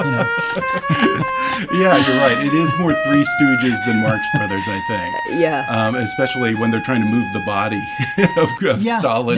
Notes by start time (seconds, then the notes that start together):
0.00 A#4
0.60 C5
0.81 C#5
1.20 C5
1.67 C#5
2.04 D#5
2.45 C#5
2.87 D#5
3.24 F5
3.70 F#5
4.10 G#5
4.49 A#5
5.30 G#5
5.91 F#5
6.54 G#5
8.17 A#5